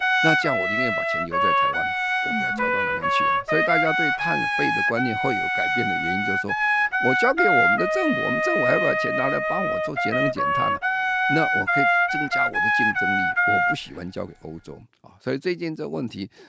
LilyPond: \new Staff \with { instrumentName = "trumpet" } { \time 4/4 \tempo 4 = 139 fis''4 e''2 cis''4 | fis''2 b'4 cis''4 | dis''8 f''8 fis''8. gis''4.~ gis''16 fis''8~ | fis''2. gis''4 |
fis''4 f''4 dis''2~ | dis''2. f''8 dis''8 | cis''4 fis''2 f''4 | fis''8 f''8 gis''4 fis''4 f''4 | }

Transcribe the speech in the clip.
那这样我宁愿把钱留在台湾，我不要交到那边去啊。所以大家对碳费的观念会有改变的原因，就是说我交给我们的政府，我们政府还要把钱拿来帮我做节能减碳呢，那我可以。增加我的竞争力，我不喜欢交给欧洲啊，所以最近这问题，